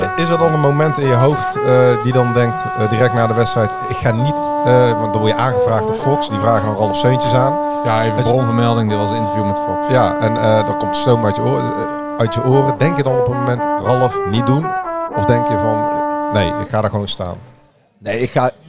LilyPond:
\new Staff \with { instrumentName = "trombone" } { \time 4/4 \tempo 4 = 115 fis'2 e'8 fis'8 gis'4 | fis'2.~ fis'8. e'16 | d'2~ d'8 b8 a8 d'8 | cis'4 d'2. |
cis'4 d'2.~ | d'2.~ d'8 e'8 | d'8 cis'8 b8 cis'8 d'8 fis'8 g'8 cis'8 | fis'8 e'8 d'2. | }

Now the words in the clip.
eh, Is er dan een moment in je hoofd eh, die dan denkt, eh, direct na de wedstrijd, ik ga niet, eh, want dan word je aangevraagd door Fox, die vragen dan Ralf Seuntjes aan. Ja, even bronvermelding. Dit was een interview met Fox. Ja, en eh dan komt stoom uit je, oren, uit je oren. Denk je dan op een moment, Ralf, niet doen? Of denk je van, nee, ik ga daar gewoon staan? Nee, ik, ga,